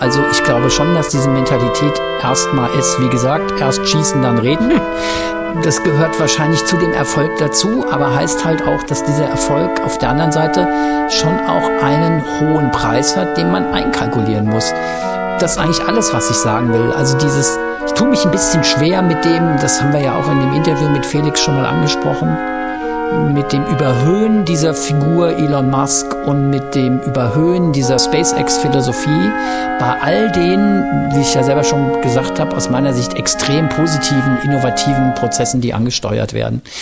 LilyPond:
<<
  \new Staff \with { instrumentName = "flute" } { \time 4/4 \tempo 4 = 54 d''4 e''4 d''2 | e''4 cis''2 b'4 | e''4 fis''4 e''4 fis''4~ | fis''4 e''4 d''4 cis''4 |
d''8 e''8 fis''4 gis''4 fis''4~ | fis''2 f''2~ | f''4 fis''4 gis''8 fis''8 f''4~ | f''4 dis''2 f''4 | }
  \new Staff \with { instrumentName = "oboe" } { \time 4/4 a'8 b'8 c''2 b'8 a'8 | b'4 a'2 fis'8 gis'8 | a'1~ | a'4 gis'8 ais'8 b'4 fis'4~ |
fis'8 gis'8 a'8 gis'8 cis''8 b'8 ais'4 | gis'8 ais'8 c''4 cis''2~ | cis''2 gis'2 | ais'2 gis'2 | }
  \new Staff \with { instrumentName = "clarinet" } { \time 4/4 f'4 g'4 a'4 g'4 | e'2. d'4 | e'4 d'4 cis'4 d'4 | cis'4 b4 e'2 |
d'4 dis'4 f'4 fis'8 f'8 | dis'4 gis'2.~ | gis'4 cis'4 dis'4 cis'4~ | cis'2 c'4 gis4 | }
  \new Staff \with { instrumentName = "bassoon" } { \time 4/4 d4 e4 f4 g4 | gis4 a2 b4 | cis'4 d'4 a4 d4~ | d4 e8 fis8 gis4 ais4 |
b4 c'4 cis'4 dis'8 cis'8 | c'8 ais8 gis4 cis'2~ | cis'8 b8 ais4 c'4 cis'4 | ais4 fis4 gis4 cis4 | }
>>